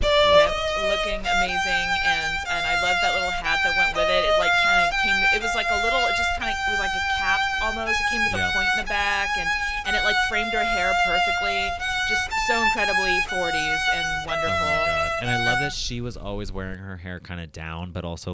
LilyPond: \new Staff \with { instrumentName = "violin" } { \time 4/4 \tempo 4 = 122 d''4 dis''4. f''8 g''4~ | g''4 f''2 g''4 | dis''4 f''4 g''4 f''4~ | f''4 g''2. |
gis''4 fis''4 gis''2 | fis''4 f''2. | fis''4 a''4 gis''4 fis''4~ | fis''4 e''2 fis''4 | }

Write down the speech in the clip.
Loved yep, it. looking amazing, and and I love that little hat that went with it. It like kind of came. To, it was like a little. It just kind of was like a cap almost. It came to the Yep. point in the back, and and it like framed her hair perfectly. Just so incredibly 40s and wonderful. Oh my god! And I love that she was always wearing her hair kind of down, but also